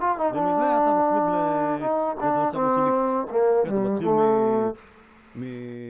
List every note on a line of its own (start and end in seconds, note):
0.00 0.17 F4
0.17 0.34 D#4
0.34 1.80 D4
1.80 2.16 D#4
2.20 2.53 D4
2.53 3.27 C4
3.30 3.67 A#3
3.67 4.01 G3
4.01 4.75 A3